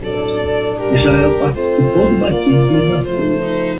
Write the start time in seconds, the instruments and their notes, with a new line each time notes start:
0.00 tuba F#3, horn D4, viola A4, violin D5
0.76 tuba G3, viola G4, violin A#4
1.53 tuba A3, horn C4, viola F4, violin C5
2.29 horn A#3, tuba A#3, violin D5
3.04 tuba F3, horn A3, violin C5
3.41 viola D#4